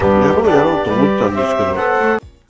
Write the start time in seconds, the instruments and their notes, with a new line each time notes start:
0.00 double bass G3, trombone B3, saxophone D4, clarinet G4
0.43 double bass B3, trombone D4, saxophone G4, clarinet D5
0.87 double bass G3, trombone G4, saxophone B4
1.29 double bass C4, saxophone C5, clarinet E5
1.75 double bass B3, trombone A4, clarinet F#5
1.99 double bass A3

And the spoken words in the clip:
やろうやろうと思ってたんですけど、